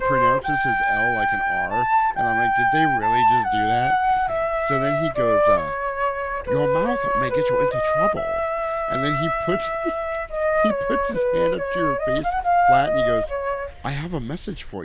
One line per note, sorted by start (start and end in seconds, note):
0.00 0.41 C5
0.42 1.69 G5
1.69 2.12 A5
2.15 3.00 G5
3.00 3.43 A5
3.43 4.28 F#5
4.28 5.13 E5
5.14 5.57 D5
5.57 6.43 C#5
6.46 6.86 B4
6.86 7.29 C#5
7.29 7.71 B4
7.71 8.14 D#5
8.15 10.29 E5
10.29 10.70 D#5
10.70 11.13 C#5
11.14 11.56 B4
11.57 11.98 C#5
11.98 12.20 D#5
12.23 12.31 F5
12.31 12.41 F#5
12.43 12.84 F5
12.84 13.26 D#5
13.29 13.71 C#5